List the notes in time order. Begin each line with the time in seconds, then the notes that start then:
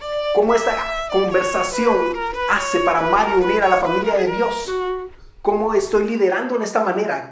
0.00 D5
0.49 E5
1.09 D5
1.30 C#5
1.71 B4
2.13 A#4
2.33 B4
2.56 C#5
2.98 B4
3.22 A#4
3.41 B4
3.62 C#5
3.85 B4
4.04 A#4
4.16 G#4
4.25 A#4
4.66 F#4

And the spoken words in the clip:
¿Cómo esta conversación hace para y unir a la familia de Dios? ¿Cómo estoy liderando en esta manera?